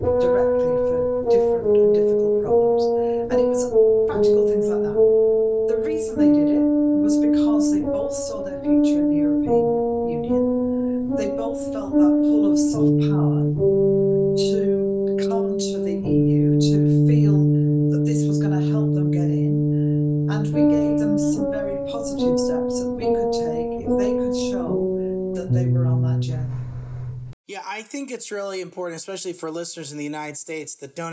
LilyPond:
\new Staff \with { instrumentName = "tuba" } { \time 4/4 \tempo 4 = 73 b4. ais8 gis4 ais4 | b8 a8 gis4 a4. d'8~ | d'4. cis'4 d'4 ais8~ | ais8 b4 cis'4 d'4 d8~ |
d8 g2. d8~ | d1~ | d4 d'4 cis'4 b4 | ais4 b4 fis4 b,4 | }